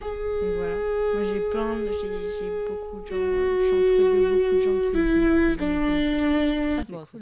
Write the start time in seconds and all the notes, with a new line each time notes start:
0.01 G#4
3.10 F#4
4.94 E4
5.59 D4